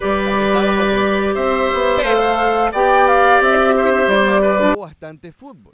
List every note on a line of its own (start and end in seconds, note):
0.00 1.36 G3
0.00 2.05 G4
0.00 1.34 B4
0.00 1.35 D5
1.34 1.70 C4
1.34 2.70 C5
1.34 2.03 E5
1.74 2.03 B3
2.03 2.71 A3
2.03 2.74 A4
2.03 2.71 F5
2.72 3.40 B3
2.72 4.59 G4
2.72 3.74 D5
2.72 3.07 G5
3.07 3.41 F5
3.40 4.07 C4
3.40 4.09 E5
3.76 4.41 C5
4.07 4.75 G3
4.07 4.75 D5
4.41 4.75 B4
4.59 4.75 D4